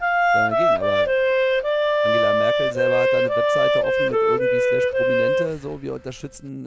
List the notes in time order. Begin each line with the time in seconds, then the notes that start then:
0.00 F5
0.50 E5
0.80 D5
1.06 C5
1.63 D5
2.74 C5
3.28 D5
3.83 C5
4.11 A4
4.38 B4
4.92 C5